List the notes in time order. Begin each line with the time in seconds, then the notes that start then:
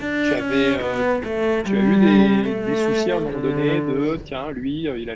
0.00 D4
0.38 C#4
0.81 B3
1.23 A3
1.65 G3
2.44 A3
3.31 D3